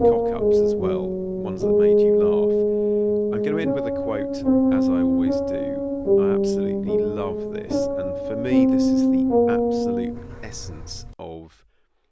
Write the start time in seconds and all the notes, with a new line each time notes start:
0.00 A#3
0.39 G#3
0.79 F#3
1.61 G#3
3.63 C#4
4.44 C4
5.25 C#4
6.05 G3
6.87 G#3
7.70 C#4
8.50 C4
9.29 A#3